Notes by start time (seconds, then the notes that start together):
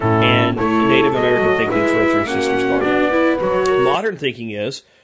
0.00 A2 C#4 E4 A4
0.55 A3 E4 A4 C#5
1.13 G#3 F#4 D#5
1.39 F#3
1.67 G#3 E4 B4 E5
2.23 A#3 C#4 F#5
2.30 F#4
2.80 B3 D4 D5
3.09 E4 B4
3.39 F#3 F#4 C#5
3.68 A#4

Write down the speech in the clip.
and Native American thinking for a Three Sisters garden. Modern thinking is